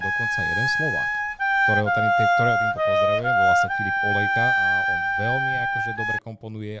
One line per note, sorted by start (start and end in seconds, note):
0.00 1.37 G#5
1.38 1.84 G5
1.84 2.75 F5
2.75 3.21 D#5
3.22 3.67 F5
3.67 5.96 G5
5.96 6.19 G#5